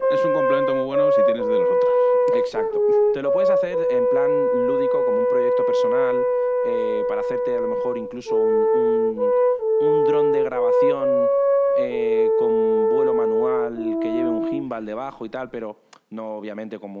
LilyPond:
\new Staff \with { instrumentName = "horn" } { \time 4/4 \tempo 4 = 131 c''2 cis''4 b'4~ | b'4. a'8 gis'4 cis''4 | b'1~ | b'1~ |
b'2 a'2 | b'4 a'2 b'4 | cis''2 a'2~ | a'2 e'2 | }